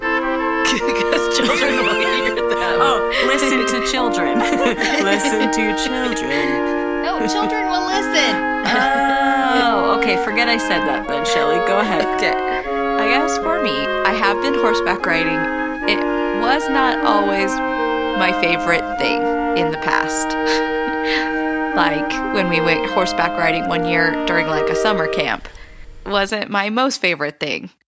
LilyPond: <<
  \new Staff \with { instrumentName = "flute" } { \time 4/4 \tempo 4 = 76 c''4 d''4 c''4 d''4 | dis''4 f''4 g''4. gis''8~ | gis''4 fis''4 gis''4 f''4~ | f''8 fis''8 gis''4 f''4 fis''4 |
f''4 dis''4 cis''4 gis''4~ | gis''4 g''2 f''4~ | f''4 g''2.~ | g''4 f''4. dis''4. | }
  \new Staff \with { instrumentName = "oboe" } { \time 4/4 a'16 g'16 a'8 ais'4 c''4 ais'4 | c''4 ais'2.~ | ais'2 gis'2 | ais'4 c''4 cis''4. c''8 |
cis''4 c''4 ais'4 gis'4 | ais'2 c''2 | ais'1 | c''2 ais'2 | }
  \new Staff \with { instrumentName = "clarinet" } { \time 4/4 e'4 f'2. | g'4 f'4 dis'2 | f'4 dis'2 cis'4~ | cis'4 dis'4 ais'8 gis'8 fis'4 |
gis'4. fis'8 f'4 dis'4 | f'4 dis'2. | d'4 dis'2.~ | dis'2 d'4 g'4 | }
  \new Staff \with { instrumentName = "bassoon" } { \time 4/4 c'4 ais4 a4 ais4 | c'4 d'4 dis'2 | d'4 dis'4 c'4 cis'4 | ais4 gis4 ais4 dis'4 |
cis'4 gis4 ais4 c'4 | d'4 dis'8 d'8 c'8 ais8 gis4 | ais4 dis2 dis'8 d'8 | c'8 ais8 gis4 ais4 dis4 | }
>>